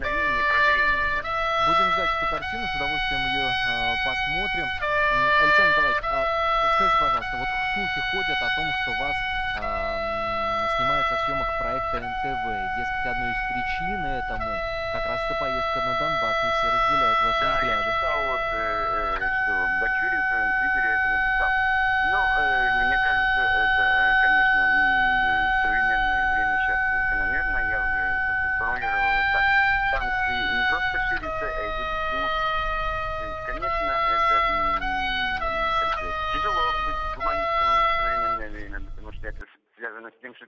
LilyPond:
\new Staff \with { instrumentName = "oboe" } { \time 4/4 \tempo 4 = 50 d''4 e''4 fis''2 | d''4 e''4 fis''2 | e''2 fis''2 | e''1 |
fis''1~ | fis''1 | g''4 fis''4 dis''2 | e''4 fis''8 e''8 dis''4 e''4 | }